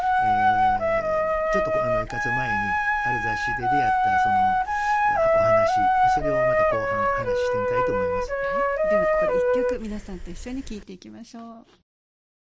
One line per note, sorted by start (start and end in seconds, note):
0.00 0.78 F#5
0.79 1.01 E5
1.01 2.04 D#5
2.08 3.60 G#5
3.60 4.63 F#5
4.66 5.16 G#5
5.16 5.67 E5
5.67 6.19 F#5
6.20 6.71 D#5
6.71 7.23 C#5
7.23 8.27 B4
8.28 8.76 C#5
8.76 9.28 D#5
9.28 9.79 B4